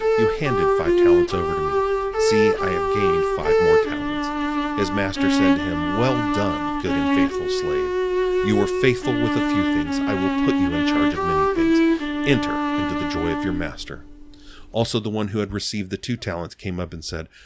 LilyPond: \new Staff \with { instrumentName = "viola" } { \time 4/4 \tempo 4 = 140 a'4 g'4 f'4 g'4~ | g'4 a'4 g'2 | a'4 d'2. | cis'4 d'2. |
cis'4 fis'2.~ | fis'4 d'2 cis'4~ | cis'4 d'4 g'4 e'4 | d'1 | }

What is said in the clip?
you handed five talents over to me. See, I have gained five more talents. His master said to him, Well done, good and faithful slave. You were faithful with a few things. I will put you in charge of many things. Enter into the joy of your master. Also, the one who had received the two talents came up and said,